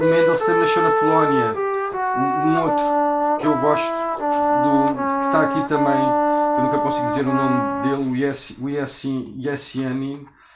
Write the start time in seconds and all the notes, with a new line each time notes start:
0.00 B4
0.39 A4
1.54 G4
1.92 F#4
2.64 D4
3.42 E4
4.19 D4
4.94 C#4
5.70 D4
7.23 C#4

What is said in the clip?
o Mendelssohn nasceu na Polónia. O, um outro que eu gosto, do, que está aqui também, que eu nunca consigo dizer o nome dele, o Yesianin,